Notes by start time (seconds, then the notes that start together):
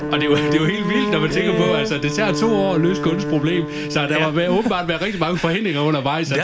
0.00 D3
0.62 G#3
1.31 A3
1.90 D3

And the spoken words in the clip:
Og det er jo, det er jo helt vildt, når man ja, tænker på, altså det tager to år at løse kundens problem, så der ja. var åbenbart være rigtig mange forhindringer undervejs, og ja.